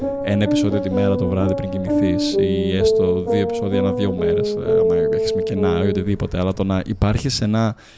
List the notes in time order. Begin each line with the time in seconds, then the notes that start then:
0.00 C#4
0.44 D4
0.70 C#4
0.90 B3
1.39 C#4
1.86 D4
2.32 G3
2.78 A3
3.26 A#3
3.71 B3
4.17 G#3
4.64 A3
5.55 G#3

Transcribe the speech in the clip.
ένα επεισόδιο τη μέρα το βράδυ πριν κοιμηθείς ή έστω δύο επεισόδια ανά δύο μέρες, άμα έχεις με κενά ή οτιδήποτε. Αλλά το να υπάρχεις σε ένα